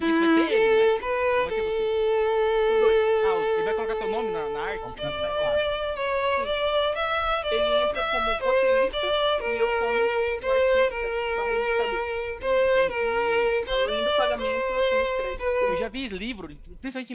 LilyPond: \new Staff \with { instrumentName = "violin" } { \time 4/4 \tempo 4 = 121 e'4 a'4 b'4 a'4~ | a'1~ | a'2 d''2 | cis''4 d''4 e''4 d''4 |
e''4 c''4 d''4 ais'4~ | ais'4 c''4 ais'2~ | ais'4 c''4 ais'4. c''8 | d''4 c''2 b'4 | }